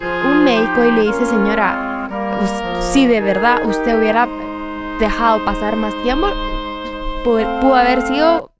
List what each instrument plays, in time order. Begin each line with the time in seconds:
0.00 bassoon F3, clarinet F4, oboe G#4, flute C5
0.52 clarinet D#4, oboe G4
1.04 bassoon A#3, clarinet C#4, oboe F4, flute C#5
1.58 bassoon G#3, clarinet C4
2.09 bassoon G3, clarinet A#3, oboe A#4, flute D#5
2.62 bassoon F3
3.15 bassoon D#3, clarinet D#4, oboe G#4
3.68 oboe G4
4.19 bassoon G#3, oboe C5
7.36 bassoon A3, clarinet C4, flute F5